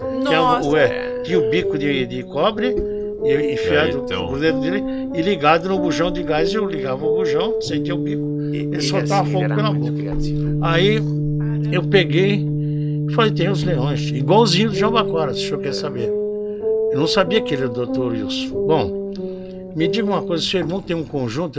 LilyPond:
\new Staff \with { instrumentName = "tuba" } { \time 4/4 \tempo 4 = 94 c'4 b4 a8 g8 fis4 | gis4 a4 b4 c'4 | cis'4 d'4 g4 a4 | d1~ |
d1~ | d2. g4~ | g4 gis4 a4 b4 | c'4 g4 fis4 g4 | }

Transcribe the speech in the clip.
Que é o- Nossa. o, é, tinha o bico de, de cobre e enfiado então- por dentro dele e ligado no bujão de gás. Eu ligava o bujão, acendia o bico. E- Ele e soltava assim, fogo pela boca. criativo. Aí eu peguei e falei: Tem os leões, igualzinho do João Bacora, se o senhor quer saber. Eu não sabia que ele era o doutor Wilson. Bom, me diga uma coisa: seu irmão tem um conjunto?